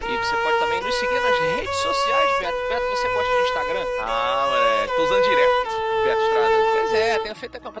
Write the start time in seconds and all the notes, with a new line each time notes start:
0.01 A#4
0.81 B4
1.65 C#5
2.43 B4
4.07 C#5
4.87 B4
5.64 A4